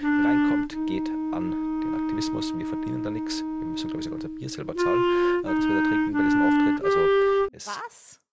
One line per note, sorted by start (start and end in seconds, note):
0.00 0.67 D4
0.67 4.75 D#4
4.75 5.43 F4
5.43 6.11 D#4
6.11 6.79 D4
6.81 7.48 G4